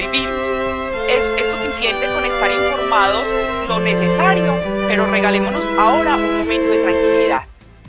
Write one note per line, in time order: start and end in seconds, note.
0.00 0.91 C4
0.00 0.91 G4
0.00 1.81 C5
0.00 0.92 E5
0.92 1.85 A3
0.92 1.85 A4
0.92 1.84 F5
1.81 2.75 B3
1.81 3.22 G4
1.81 3.20 D5
1.81 2.28 G5
2.28 2.74 F5
2.75 3.67 C4
2.75 3.67 E5
3.22 3.45 A4
3.22 4.62 C5
3.47 3.69 A#4
3.68 4.60 F3
3.68 4.61 A4
3.68 5.50 D5
4.62 5.56 G3
4.62 5.55 G4
4.62 6.44 B4
5.50 6.46 G#3
5.50 7.38 E4
5.50 6.42 E5
6.44 7.38 A3
6.44 7.36 A4
6.44 7.38 C5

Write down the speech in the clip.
el virus. Es, es suficiente con estar informados lo necesario, pero regalémonos ahora un momento de tranquilidad.